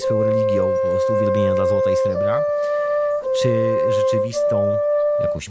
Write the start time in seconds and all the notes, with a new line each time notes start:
0.00 C5
2.14 D5
3.22 C5
4.32 D5